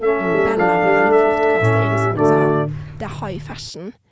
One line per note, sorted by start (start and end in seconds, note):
0.00 0.27 A3
0.00 0.56 C#4
0.00 1.89 A4
0.00 0.54 E5
0.32 0.56 G3
0.56 0.82 F3
0.56 1.61 D4
0.56 1.11 F5
0.83 1.08 G3
1.08 1.60 A3
1.08 2.16 E5
1.60 2.13 A2
1.60 2.14 C#4
1.90 2.15 G4
2.14 2.68 D3
2.14 2.68 A3
2.14 2.68 F#4
2.14 2.69 D5